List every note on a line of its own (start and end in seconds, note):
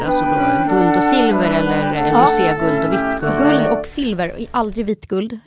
0.00 0.33 B3
0.00 2.55 D4
0.00 0.66 B4
0.07 0.68 G5
0.33 0.64 C#4
0.66 1.29 D4
0.66 1.29 A4
0.66 1.30 F#5
1.29 1.93 G3
1.29 1.93 B4
1.29 1.62 E5
1.64 1.80 F#5
1.80 1.93 G5
1.93 2.56 A3
1.93 2.90 A4
1.93 2.57 F#5
2.56 3.19 A2
2.56 3.20 C#4
2.56 3.21 E5
2.90 3.20 G4
3.20 3.84 D3
3.20 3.83 A3
3.20 3.84 F#4
3.20 3.87 D5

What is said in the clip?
Alltså då guld och silver eller Ja. roséguld och vitt guld? Guld eller? och silver, aldrig vitt guld.